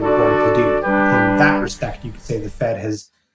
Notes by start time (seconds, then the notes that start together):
0.00 D3 F#4 A4 D5
0.81 G3 D4 G4 B4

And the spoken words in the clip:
were going to do? In that respect, you could say the Fed has